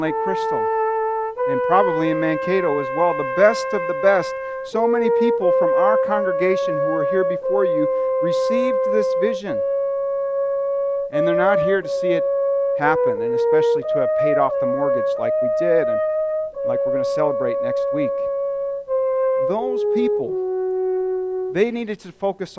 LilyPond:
\new Staff \with { instrumentName = "horn" } { \time 4/4 \tempo 4 = 89 a'2 b'4 c''4~ | c''2. ais'4 | c''4 cis''2 c''4~ | c''2 cis''2~ |
cis''8 d''4 cis''4. b'8 ais'8~ | ais'8 dis''4 cis''4 dis''4.~ | dis''8 cis''2.~ cis''8 | c''4 gis'4 fis'2 | }